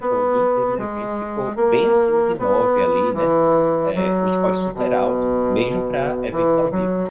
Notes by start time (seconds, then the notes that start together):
0.00 B3
0.78 G#3
1.56 A#3
2.39 B3
3.13 E3
3.94 F#3
4.74 B2
6.31 E3
6.71 F#3